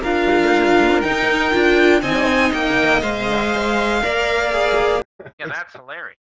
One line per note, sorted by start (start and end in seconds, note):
0.00 1.03 D4
0.00 1.03 F4
0.00 2.00 A#4
0.00 1.01 F5
1.01 1.53 D#4
1.01 1.51 D#4
1.01 2.01 G5
1.51 2.02 D4
1.51 2.01 F4
2.01 2.52 C4
2.01 3.02 D#4
2.01 4.03 D#5
2.01 2.51 G#5
2.53 3.01 A#3
2.53 3.02 G5
3.01 4.01 G#3
3.01 4.02 C5
3.01 5.02 F5
4.02 5.02 A#3
4.02 4.51 A#4
4.02 5.02 D5
4.51 5.01 G#4